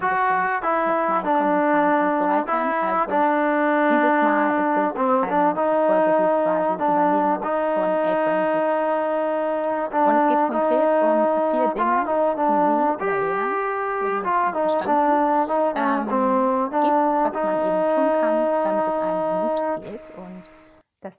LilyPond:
\new Staff \with { instrumentName = "trombone" } { \time 4/4 \tempo 4 = 97 fis'4 e'4 d'2 | e'4 d'2. | c'8 d'8 dis'2 d'4 | dis'1 |
d'4 dis'2 f'8 dis'8 | d'4 g'2 f'8 dis'8 | d'4 dis'8 cis'8 c'4 d'4 | dis'1 | }